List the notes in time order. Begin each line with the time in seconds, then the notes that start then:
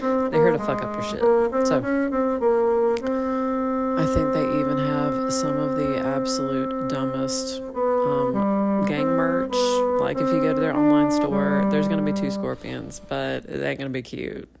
0.00 C4
0.31 A#3
0.56 G#3
1.19 A#3
1.51 C4
1.81 C#4
2.10 C4
2.40 A#3
3.00 C4
7.73 B3
8.32 G3
8.95 C4
9.49 B3
10.13 C4
10.72 D4
11.29 G3